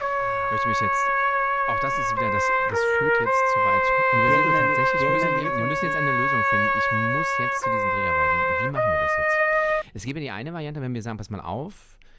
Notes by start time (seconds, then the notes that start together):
0.00 C#5
2.16 C5
2.72 A#4
3.25 C5
5.42 C#5
7.62 C5
8.75 D#5